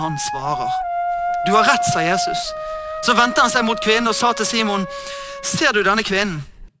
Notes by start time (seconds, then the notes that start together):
0.00 G#5
0.42 F#5
0.82 F5
2.44 D#5
4.06 C#5